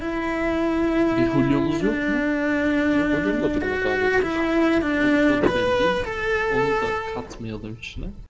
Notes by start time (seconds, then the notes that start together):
0.00 E4
1.80 D4
3.61 F#4
4.21 E4
4.81 D4
5.47 B4
6.04 A4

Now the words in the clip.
Bir Julio'muz yok mu? Yok. Julio'nun da durumu daha belli değil. O, o da belli değil. Onu da katmayalım içine.